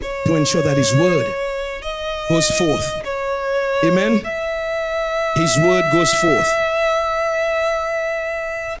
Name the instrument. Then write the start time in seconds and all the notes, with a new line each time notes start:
violin
0.02 C#5
1.82 D#5
3.04 C#5
4.24 E5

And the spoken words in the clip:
to ensure that His word goes forth. Amen. His word goes forth.